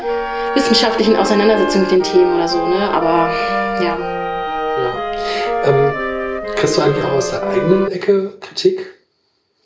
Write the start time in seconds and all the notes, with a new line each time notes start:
0.00 A#3 A#4 G5
0.06 C#5
0.99 C4 D#4 C5 G#5
1.50 D4 F4
1.97 D#4 G4 A#4 G5
2.47 G#3 G#4 C5
2.97 A#4 D5 F5
3.47 G3
3.96 F3 D#5 G5
4.45 D#3
4.91 G#3 G#4 F5
5.42 A#3 D5
5.91 C4 G4 D#5
6.41 G#3 G#4 C5
6.90 F3 D5
7.38 G3 G4 B4
7.65 F4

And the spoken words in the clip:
wissenschaftlichen Auseinandersetzungen mit den Themen oder so, ne? Aber ja. Ja. Ähm, Kriegst du eigentlich auch aus der eigenen Ecke Kritik?